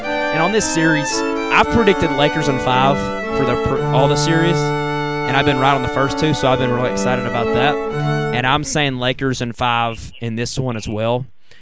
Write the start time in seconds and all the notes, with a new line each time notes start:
0.00 B3 D4 D5 G5
0.54 C4 D#4 C5 A5
1.08 C#4 E4 A4
1.35 G5
1.60 D4 F#5
1.90 C#4
2.17 B3 B4
2.40 A3
2.70 G3 E5
3.22 A3 C#4 A4
3.75 D3 D4 F#5
5.34 D4
6.05 C#4
6.29 B3 B4
6.57 A3
6.85 G3 E5
7.36 A3 C#4 A4
7.89 D3 A3 F#5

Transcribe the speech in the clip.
and on this series, I've predicted Lakers in five for the per, all the series, and I've been right on the first two, so I've been really excited about that. And I'm saying Lakers in five in this one as well.